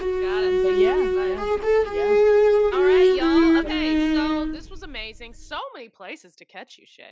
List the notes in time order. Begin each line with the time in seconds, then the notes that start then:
0.00 F#4
1.37 G#4
1.62 A4
1.85 G#4
2.72 F#4
3.19 E4
3.65 D#4